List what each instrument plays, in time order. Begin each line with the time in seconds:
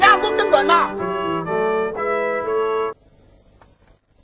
0.00 tuba B3, trombone D4, horn F#4, trumpet B4
0.26 tuba A3
0.48 tuba G3, horn G4
0.97 tuba F#3, trombone E4, trumpet C#5
1.24 tuba E3
1.45 tuba F#3, trombone A3, horn A4, trumpet D5
1.95 tuba G#3, trombone E4, horn B4, trumpet E5
2.43 tuba A3, horn A4, trumpet C#5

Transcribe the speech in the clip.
呀，我等问呐，